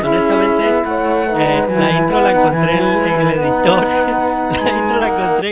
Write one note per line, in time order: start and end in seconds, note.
0.00 0.62 C#4
0.00 1.26 E4
0.00 0.83 G#4
0.00 0.84 E5
0.62 0.83 B3
0.84 1.47 A3
0.84 1.27 C#5
0.84 1.67 F#5
1.27 1.70 D#4
1.27 5.02 B4
1.48 1.68 G#3
1.67 1.88 F#3
1.67 2.31 E4
1.67 2.09 G#5
1.88 2.08 E3
2.09 2.51 B3
2.09 2.51 F#5
2.31 2.52 D#4
2.51 2.72 E3
2.51 3.35 E4
2.51 3.34 G#5
2.73 2.92 F#3
2.92 3.13 G#3
3.15 3.35 E3
3.35 4.59 B3
3.35 5.42 D#4
3.35 4.59 F#5
4.59 5.01 G#3
4.59 5.00 G#5
5.00 5.42 A#3
5.00 5.42 A#4
5.00 5.41 F#5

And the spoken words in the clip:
honestamente eh, la intro la encontré en, en el editor. la intro la encontré